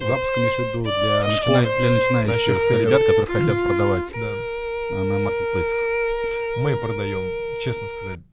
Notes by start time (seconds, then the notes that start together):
0.00 C5
0.85 D5
1.22 D#5
1.42 D5
1.63 C5
2.26 A#4
2.85 A4
3.27 F4
4.12 A#4